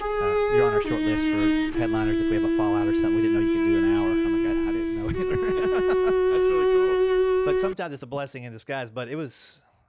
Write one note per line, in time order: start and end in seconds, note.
0.00 0.84 G#4
0.84 1.70 D#4
1.74 5.14 E4
5.14 7.71 F#4